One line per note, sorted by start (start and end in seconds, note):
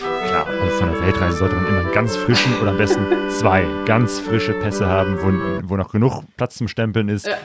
0.00 0.20 E3
0.00 0.43 B3
0.00 0.20 G4
0.00 0.45 E5
0.20 0.43 F#3
0.20 0.43 A4
0.45 1.38 G3
0.45 1.39 E4
0.45 0.90 B4
0.90 1.82 A4
0.90 1.34 C#5
1.34 1.62 F#3
1.34 1.59 D4
1.34 2.03 D5
1.59 1.82 D3
1.59 1.82 F#4
1.82 2.05 E3
1.82 2.05 E4
1.82 2.07 G4
2.04 2.29 F#3
2.04 5.17 D4
2.04 2.29 A4
2.04 2.27 C5
2.29 4.24 G3
2.29 4.24 G4
2.29 4.24 B4
4.24 4.68 F#3
4.24 4.69 A4
4.24 4.70 A4
4.68 4.91 G3
4.68 5.60 G4
4.68 5.16 B4
4.92 5.38 F#3
5.16 5.60 E4
5.16 5.60 C#5
5.39 5.60 E3